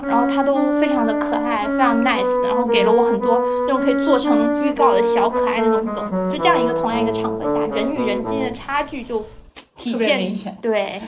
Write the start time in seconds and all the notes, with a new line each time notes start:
0.00 C#4
0.53 D4
1.60 C#4
2.12 B3
2.66 A#3
3.19 B3
3.72 C#4
4.22 D4
4.77 A#3
5.30 B3
5.55 A3
5.85 G#3
6.10 F#3
6.37 E3
6.88 A2
7.41 D3
7.68 C#3
7.94 B2
8.23 A2